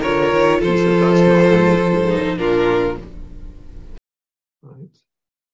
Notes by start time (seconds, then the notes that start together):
0.00 D3 F4 A#4 C#5
0.33 D#3
0.59 F3 A4 C5
2.09 D#4
2.37 A#2 D4 F4 A#4